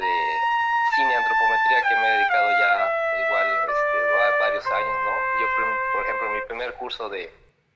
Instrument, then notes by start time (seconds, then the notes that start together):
trumpet
0.00 A#5
0.91 A5
1.83 G5
2.29 F5
2.77 E5
3.67 D5
4.64 C5